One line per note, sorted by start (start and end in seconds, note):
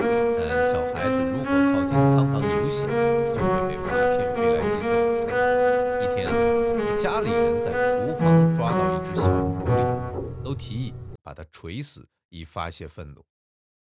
0.00 0.48 A#3
0.48 0.96 B3
0.98 1.44 C4
1.44 1.91 C#4
1.91 2.39 C#3
2.40 2.89 G#3
2.89 3.37 A#3
3.39 3.88 F#3
3.90 4.35 B3
4.35 4.59 A#3
4.61 4.81 G#3
4.81 5.29 A#3
5.30 6.27 B3
6.29 6.77 A#3
6.77 7.25 G#3
7.25 7.72 A#3
7.72 8.19 B3
8.19 8.68 E3
8.70 9.19 F#3
9.19 9.67 F#2
9.67 10.16 B2